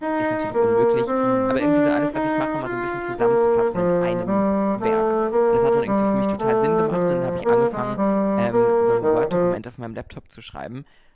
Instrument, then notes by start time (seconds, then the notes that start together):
bassoon
0.01 D#4
0.53 A#3
1.06 C4
1.59 D4
2.13 D#4
2.64 F4
3.18 A#3
3.74 F3
4.26 G3
4.79 A3
5.31 A#3
5.86 G3
6.38 A3
6.90 F3
7.43 A#3
7.71 G#3
7.96 G3
8.51 A#3
9.01 D#3
9.30 F3